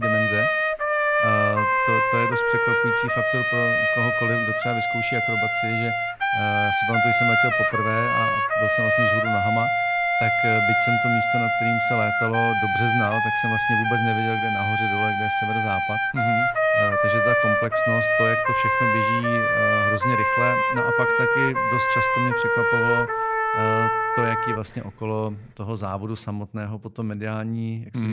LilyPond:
\new Staff \with { instrumentName = "trumpet" } { \time 4/4 \tempo 4 = 78 dis''4 d''4 c''4 ais'4 | dis''2 f''2 | g''4 f''8. dis''16 cis''4 dis''4 | f''1 |
g''4 gis''4 g''2~ | g''4 f''8 dis''8 d''4 dis''4 | c''4 d''4 c''4 ais'4 | c''4 ais'4 a'2 | }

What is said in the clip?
dimenze. Uh, to, to je dost překvapující faktor pro kohokoliv, kdo třeba vyzkouší akrobaci, že uh, si pamatuju, jsem letěl poprvé a byl jsem vlastně z hůru nohama tak eh, byť jsem to místo, nad kterým se létalo, dobře znal, tak jsem vlastně vůbec nevěděl, kde je nahoře, dole, kde je sever-západ. Mm-hmm. Takže ta komplexnost, to, jak to všechno běží eh, hrozně rychle. No a pak taky dost často mě překvapovalo to, jak je vlastně okolo toho závodu samotného potom mediální, jak se mm-hmm.